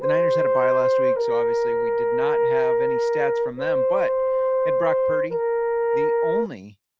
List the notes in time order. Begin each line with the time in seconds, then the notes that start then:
0.00 C5
1.16 A#4
3.57 C5
5.30 A#4